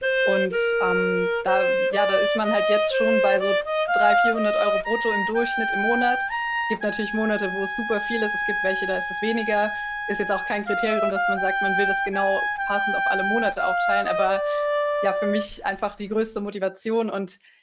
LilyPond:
\new Staff \with { instrumentName = "clarinet" } { \time 4/4 \tempo 4 = 124 c''4 ais'2 c''4 | d''4 dis''4 c''4 d''8 dis''8 | f''4 dis''4 ais''4 g''4~ | g''4 ais''4 gis''2~ |
gis''1~ | gis''2 f''8 e''8 f''8 g''8~ | g''4 gis''4 g''2 | f''4 dis''8 d''2~ d''8 | }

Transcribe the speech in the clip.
Und ähm, da, ja, da ist man halt jetzt schon bei so 300, 400 Euro brutto im Durchschnitt im Monat. Gibt natürlich Monate, wo es super viel ist. Es gibt welche, da ist es weniger. Ist jetzt auch kein Kriterium, dass man sagt, man will das genau passend auf alle Monate aufteilen. Aber ja, für mich einfach die größte Motivation und